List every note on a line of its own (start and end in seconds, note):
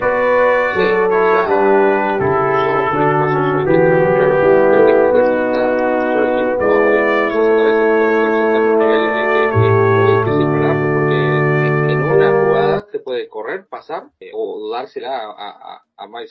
0.00 0.73 B3
0.00 1.10 F#4
0.00 0.72 B4
0.00 1.10 D5
0.73 1.46 F#3
0.73 1.45 A4
1.10 1.46 E4
1.10 1.46 C#5
1.45 2.20 G3
1.45 2.19 D4
1.45 2.91 G4
1.45 2.19 B4
2.19 2.90 C#3
2.19 2.93 E4
2.19 3.66 A4
2.90 3.63 D3
2.90 3.30 D4
2.90 4.38 F#4
3.31 3.64 C#4
3.64 4.03 E3
3.64 7.30 B3
3.64 5.12 G4
4.03 4.39 F#3
4.38 4.75 G3
4.38 5.11 E4
4.75 5.11 A3
5.11 6.58 B3
5.11 6.58 D#4
5.11 6.59 F#4
6.58 7.31 G#3
6.58 9.13 E4
6.58 7.30 D5
7.30 12.05 A3
7.30 9.51 A3
7.30 8.76 C#5
8.79 9.51 D5
9.13 9.49 F#4
9.51 10.26 A2
9.51 10.24 G4
9.51 10.24 C#5
10.24 12.09 D3
10.24 12.07 F#4
10.24 12.80 D5
12.05 12.80 G3
12.05 12.79 A#3
12.05 12.80 G4